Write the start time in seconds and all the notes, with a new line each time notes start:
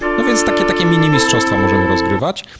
0.00 D4 F4 A4 D5
1.09 C4 E4 A4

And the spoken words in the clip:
No więc takie, takie mini mistrzostwa możemy rozgrywać